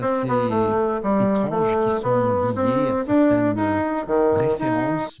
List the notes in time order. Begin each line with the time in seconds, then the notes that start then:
0.01 C4
0.28 B3
0.49 A3
1.02 G3
1.50 A3
2.02 B3
2.55 C4
3.06 D4
3.55 D#4
4.07 D#3
4.59 D#4